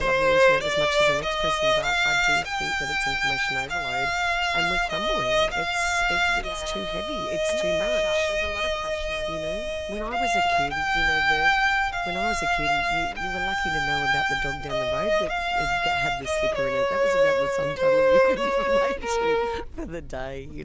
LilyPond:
\new Staff \with { instrumentName = "violin" } { \time 4/4 \tempo 4 = 98 c''4 d''4 dis''4 f''4 | g''2 f''2 | dis''4 f''4. dis''4.~ | dis''1~ |
dis''8 f''4 g''2 f''8~ | f''4. g''2~ g''8 | dis''4 f''4. dis''8 cis''4~ | cis''4 c''4 cis''4 ais'4 | }